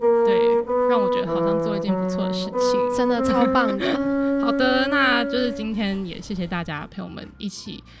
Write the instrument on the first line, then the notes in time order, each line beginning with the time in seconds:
bassoon
0.00 A#3
0.65 B3
1.25 E3
1.86 F#3
2.51 B3
3.16 C4
3.78 C#4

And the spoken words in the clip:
对。让我觉得好像做一件不错的事情，真的超棒的。好的，那就是今天也谢谢大家陪我们一起